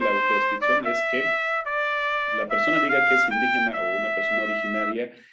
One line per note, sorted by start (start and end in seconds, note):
0.00 0.60 C5
0.60 0.81 D5
0.84 1.65 E5
1.65 2.48 D5
2.49 2.88 E5
2.88 3.30 F5
3.30 3.71 G5
3.72 4.96 E5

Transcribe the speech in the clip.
la autoascripción es que la persona diga que es indígena o una persona originaria